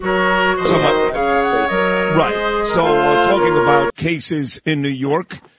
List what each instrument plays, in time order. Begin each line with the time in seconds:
0.00 bassoon F#3, clarinet F#4, oboe A#4, flute C#5
0.56 bassoon F3, oboe C5, flute D#5
0.83 bassoon D#3
1.12 bassoon C#3, clarinet G#4, oboe C#5, flute F5
1.41 flute F#5
1.67 bassoon F#3, clarinet A#4, flute D#5
2.21 bassoon G#3, clarinet G#4, oboe C5
2.68 oboe A#4
2.80 bassoon A3, clarinet F4, oboe C5, flute F5
3.35 bassoon A#3, oboe A#4, flute C#5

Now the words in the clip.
So, so we have to have some faith in them. Right. So uh, talking about cases in New York,